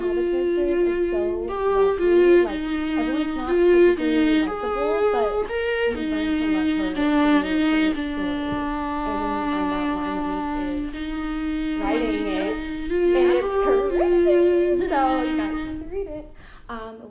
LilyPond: \new Staff \with { instrumentName = "viola" } { \time 4/4 \tempo 4 = 121 f'2. g'4 | f'4 dis'2 f'4 | dis'4 gis'2 ais'4 | dis'2 d'4 dis'4 |
d'1~ | d'2 dis'2~ | dis'2 f'4 g'4 | f'2 dis'2 | }